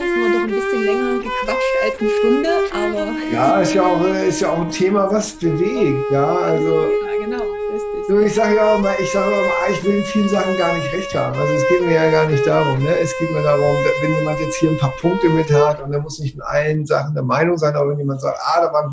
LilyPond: \new Staff \with { instrumentName = "violin" } { \time 4/4 \tempo 4 = 122 f'4 g'4. b'8 c''4 | gis'4 g'8 f'8 dis'2~ | dis'2. gis'4~ | gis'1~ |
gis'4 ais'4 c''2 | cis''2. c''4 | ais'4 gis'8 ais'8 c''2~ | c''2~ c''8 ais'4 a'8 | }